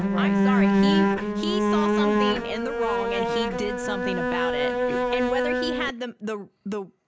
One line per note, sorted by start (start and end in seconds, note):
0.00 1.18 G3
1.19 2.36 G#3
2.36 3.51 A#3
3.51 5.87 B3